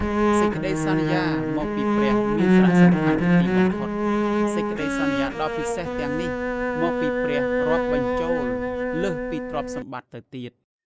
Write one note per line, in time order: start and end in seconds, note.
0.00 0.51 G#3
0.54 1.60 D#3
1.61 2.39 G#3
2.39 2.65 F#3
2.65 2.92 F3
2.92 3.19 D#3
3.19 3.45 F3
3.45 3.70 F#3
3.70 4.77 G#3
4.77 5.30 C#4
5.31 5.84 A#3
5.84 9.82 B3